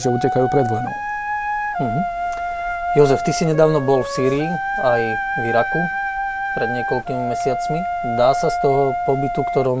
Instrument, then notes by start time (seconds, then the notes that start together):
flute
0.00 F#5
0.86 G#5
1.74 F5
3.51 C#5
4.38 G5
7.04 F5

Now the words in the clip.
že utekajú pred vojnou. Uh-huh. Jozef, ty si nedávno bol v Sýrii, aj v Iraku, pred niekoľkými mesiacmi. Dá sa z toho pobytu, ktorom,